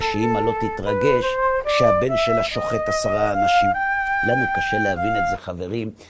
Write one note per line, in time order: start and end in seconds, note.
0.00 0.82 A4
0.84 1.21 B4
1.21 1.63 C5
1.64 2.05 D5
2.08 2.49 E5
2.50 3.32 D#5
3.32 3.73 F5
3.73 4.96 G5
4.96 5.37 F5